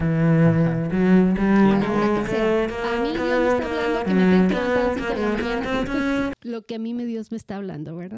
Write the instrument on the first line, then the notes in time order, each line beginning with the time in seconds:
cello
0.00 E3
0.91 F#3
1.38 G3
1.80 G#3
2.26 A3
2.69 A#3
3.17 B3
3.62 A#3
4.05 F#3
4.52 B3
4.98 A#3
5.16 G#3
5.40 A#3
5.63 C4
5.86 C#4